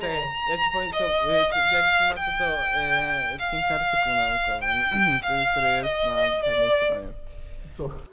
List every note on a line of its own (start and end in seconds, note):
0.00 0.92 A#5
0.92 1.51 D#5
1.51 2.13 F5
2.16 3.38 G5
3.39 4.61 F5
4.61 5.22 G5
5.22 5.82 F5
5.82 6.42 D#5
6.42 7.03 D5